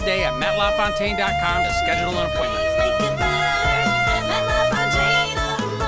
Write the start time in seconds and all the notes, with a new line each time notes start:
0.00 D#5
1.08 F5
2.13 D#5
3.17 F5
4.20 D#5
4.75 F5